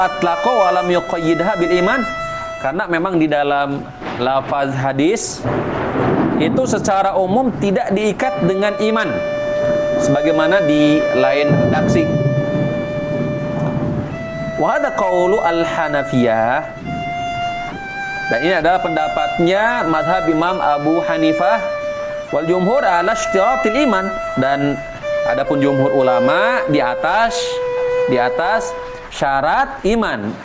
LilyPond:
\new Staff \with { instrumentName = "violin" } { \time 4/4 \tempo 4 = 66 d''4 e''2 fis''4~ | fis''1~ | fis''4 d''2.~ | d''2.~ d''8 e''8~ |
e''2~ e''8 f''4 g''8~ | g''8 f''4 e''4 d''4.~ | d''8 e''2. d''8 | c''2 b'2 | }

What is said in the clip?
atlaqa wa lam yuqayyidha bil iman karena memang di dalam lafaz hadis itu secara umum tidak diikat dengan iman sebagaimana di lain redaksi. Wa hadha qawlu al-Hanafiyah dan ini adalah pendapatnya madhab Imam Abu Hanifah wal jumhur ala ishtiratil iman dan adapun jumhur ulama di atas di atas syarat iman.